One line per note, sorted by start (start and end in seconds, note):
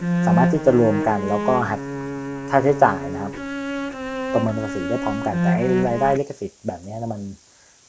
0.00 0.55 F3
0.55 1.08 D#3
1.08 1.64 G#3
1.64 3.32 C#3
3.36 3.92 C#4
3.92 4.48 C4
4.49 5.31 C#4
5.31 5.59 F3
5.59 5.87 F#3
5.87 6.15 G#3